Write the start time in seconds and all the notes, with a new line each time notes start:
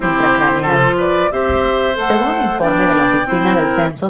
0.00 C4 E4 G4 C5
0.61 F3 F4 A4
0.97 B4 D5
1.31 C4 G4 C5 E5
1.94 A3 A4 F#5
2.59 B3 D4 D5 G5
3.25 C4 E4 C5
3.56 A#4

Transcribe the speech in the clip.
intracraneal. Según un informe de la Oficina del Censo